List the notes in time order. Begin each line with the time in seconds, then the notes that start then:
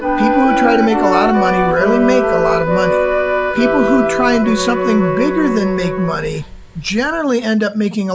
0.00 B3 D4 B4 G5
0.43 C#4 E4
0.88 D4 F#4 A4 F#5
1.32 B3 D5
1.74 G3 G4 B4 E5
2.20 A3
2.62 B3 F#4 D5
3.53 E3 G4 E5
4.40 F#3 F#4 C#5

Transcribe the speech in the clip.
People who try to make a lot of money rarely make a lot of money. People who try and do something bigger than make money generally end up making a